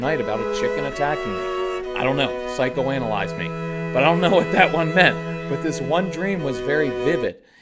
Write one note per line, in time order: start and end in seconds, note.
0.00 0.91 G#3
0.00 0.92 G#4
0.00 0.91 B4
0.00 1.82 E5
0.92 1.83 A#3
0.92 2.73 F#4
0.92 1.83 C#5
1.83 2.72 B3
1.83 7.28 B4
1.83 2.74 D#5
2.72 6.36 E3
2.72 6.37 G#4
2.72 6.38 E5
6.37 7.28 B3
6.37 7.28 F#4
6.37 7.28 D#5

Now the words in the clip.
night about a chicken attacking me. I don't know, psychoanalyze me, but I don't know what that one meant. But this one dream was very vivid.